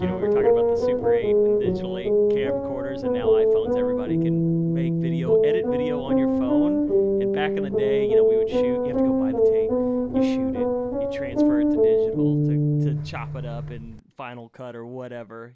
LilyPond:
\new Staff \with { instrumentName = "tuba" } { \time 4/4 \tempo 4 = 148 fis8 gis8 ais4 b8 ais8 gis4 | fis4 gis4 cis'4. b8 | a4 b4 e2~ | e4 a4 b4 c'4 |
d'4 g2 gis4 | a4 b4 c'4 a4 | b4 c'4 b4 cis'4 | d'4 a4 d2 | }